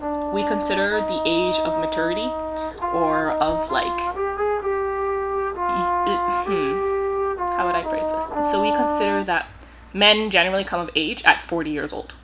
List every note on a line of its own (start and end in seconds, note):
0.00 0.90 D4
0.90 2.74 D#4
2.81 3.23 F4
3.23 3.68 D#4
3.68 4.14 F4
4.15 4.37 G4
4.37 4.60 G#4
4.62 5.54 G4
5.54 6.45 F4
6.45 7.37 G4
7.37 7.83 F4
7.83 8.29 D#4
8.34 9.26 D4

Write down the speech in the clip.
we consider the age of maturity or of like. Hmm how would I phrase this? So we consider that men generally come of age at 40 years old.